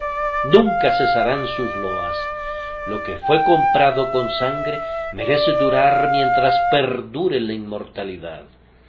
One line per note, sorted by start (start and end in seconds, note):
0.00 0.63 D5
0.64 1.26 F5
1.26 3.20 D5
3.21 3.85 G5
3.85 5.14 E5
5.18 5.82 D5
5.82 6.77 F5